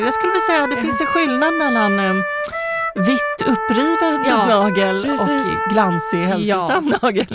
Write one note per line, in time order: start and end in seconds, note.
0.00 0.62 A4
0.62 0.83 B4
0.86 1.24 C#5
1.24 2.50 D5
2.51 2.93 E5
2.96 3.38 D5
3.39 4.60 A4
4.60 5.02 B4
5.07 6.33 A4